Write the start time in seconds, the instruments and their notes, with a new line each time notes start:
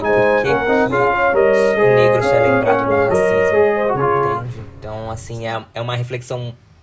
0.00 tuba G#3, trombone D#4, horn C5, trumpet G#5
0.43 tuba A#3, trombone C#4, horn A#4, trumpet F#5
0.67 tuba C4, trombone D#4
0.89 tuba C#4, trombone F4, horn G#4, trumpet F5
1.11 horn C#5
1.32 tuba G3, trombone A#4, trumpet D#5
1.75 tuba G#3, trombone G#4, horn C5
2.20 tuba C#4, horn C#5, trumpet F5
2.44 tuba C4
2.63 tuba A#3, trombone C#4, trumpet F#5
2.86 tuba G#3, trumpet F5
3.09 tuba F#3, trombone A#4, trumpet D#5
3.51 tuba G#3, trombone G#4
3.74 horn C5
3.88 tuba C#3, trombone F#4
3.95 trombone F4, horn G#4, trumpet C#5